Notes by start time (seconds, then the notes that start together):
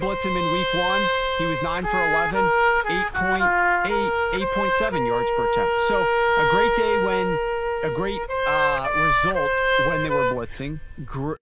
0.00 C5
1.83 G#4
2.33 A#4
2.84 G#4
3.13 F#4
3.38 F4
3.89 A#4
4.39 C5
4.91 A#4
8.28 C5
8.83 D5
9.34 C5
10.08 B4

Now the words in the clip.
blitz him in week one, he was nine for 11, 8.8 8.7 yards per attempt. So a great day when a great uh, result when they were blitzing gr-